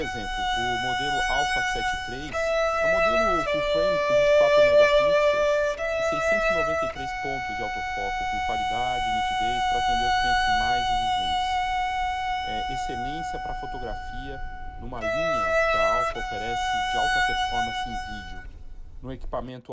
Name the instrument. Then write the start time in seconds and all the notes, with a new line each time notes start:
violin
0.00 F#5
2.32 E5
3.46 D5
5.77 E5
6.95 F#5
15.01 E5
16.14 F#5